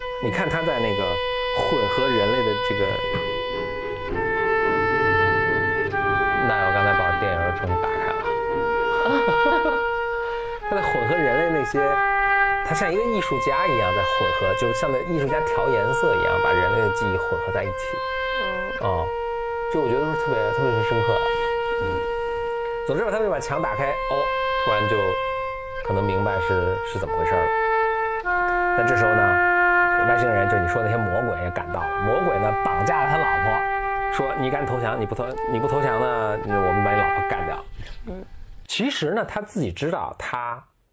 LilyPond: \new Staff \with { instrumentName = "oboe" } { \time 4/4 \tempo 4 = 51 b'2.~ b'8 a'8~ | a'4 g'4. a'8 ais'4~ | ais'4 gis'4 g'4 c''4~ | c''4 ais'2 c''4 |
ais'1 | c''2 ais'4 a'4 | f'2. g'4~ | g'2 a'4 g'4 | }